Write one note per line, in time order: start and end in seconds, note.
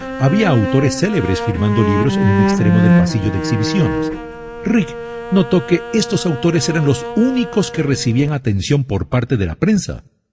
0.00 1.03 C4
1.03 1.54 A#3
1.56 2.07 G#3
2.07 2.58 G3
2.58 3.08 F3
3.08 4.11 D#3
4.13 8.27 A#3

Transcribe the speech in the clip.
había autores célebres firmando libros en un extremo del pasillo de exhibiciones. Rick notó que estos autores eran los únicos que recibían atención por parte de la prensa.